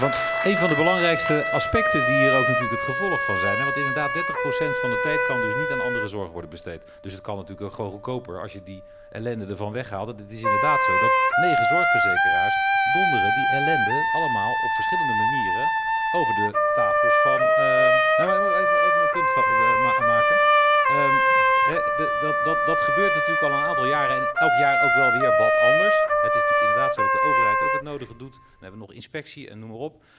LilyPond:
\new Staff \with { instrumentName = "trumpet" } { \time 4/4 \tempo 4 = 69 e''2 dis''4 cis''4~ | cis''4 b'2 d''4~ | d''1 | c''4 f''4 g''2 |
a''2. d''4 | dis''4 d''4 c''4 d''4 | c''4 d''2. | f''4 dis''4 d''4 c''4 | }